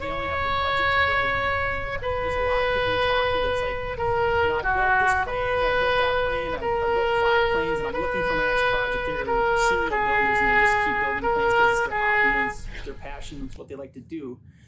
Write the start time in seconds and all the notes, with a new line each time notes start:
0.00 C#5
2.01 B4
3.97 A#4
4.63 F#4
5.26 B4
6.61 A#4
7.93 B4
9.26 A#4
9.90 G#4
11.22 A#4
11.90 G#4